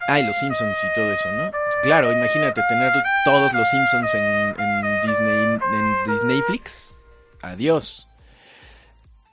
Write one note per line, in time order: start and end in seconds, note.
0.00 0.50 F5
0.50 1.51 D#5
1.52 2.02 D5
2.02 2.53 D#5
2.56 3.04 F5
3.04 3.53 G5
3.53 4.02 F5
4.02 4.52 D#5
4.57 4.82 F5
4.82 5.07 D#5
5.07 5.57 D5
5.60 6.08 C5
6.08 6.58 A#4